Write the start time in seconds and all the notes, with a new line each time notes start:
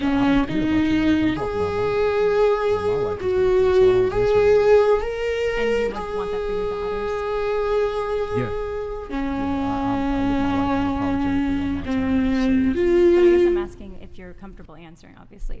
0.00 C#4
0.48 D#4
1.36 G#4
3.20 F#4
4.11 G#4
5.01 A#4
5.94 G#4
9.10 C#4
11.85 C4
12.74 F4